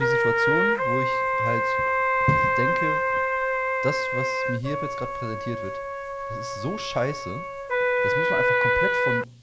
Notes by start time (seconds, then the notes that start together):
0.00 A#4
0.78 C5
4.63 C#5
7.69 B4